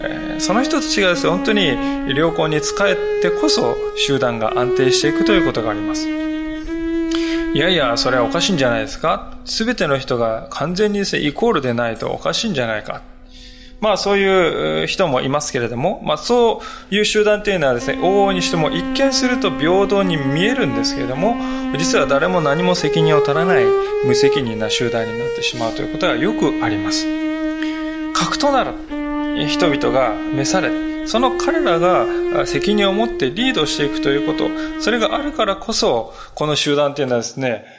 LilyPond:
\new Staff \with { instrumentName = "viola" } { \time 4/4 \tempo 4 = 54 dis'4 cis'4 gis'2 | fis'8 e'8 dis'4 e'4 cis'4 | b1~ | b1 |
c'2 cis'4 c'4 | ais'8 gis'8 g'8 gis'8 ais'4 dis'4~ | dis'2 d'4 dis'4 | f'2 dis'2 | }